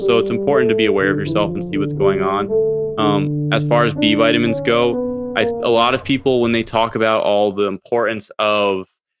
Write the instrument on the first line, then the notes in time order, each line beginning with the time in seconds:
tuba
0.00 G3
0.49 A3
1.00 D3
1.26 E3
1.47 F3
1.71 D3
1.99 G3
2.48 A3
2.97 D3
3.95 D4
4.45 C#4
4.91 B3
5.39 A#3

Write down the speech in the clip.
So it's important to be aware of yourself and see what's going on. Um, as far as B vitamins go, I, a lot of people, when they talk about all the importance of